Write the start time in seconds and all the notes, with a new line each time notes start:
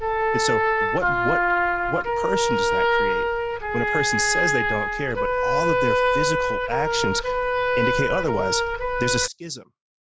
0.00 A4
1.00 F4
2.04 A#4
3.60 G#4
5.15 B4
6.70 A#4
7.23 B4
8.26 A#4
8.79 B4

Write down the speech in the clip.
And so what what what person does that create? When a person says they don't care, but all of their physical actions indicate otherwise, there's a schism,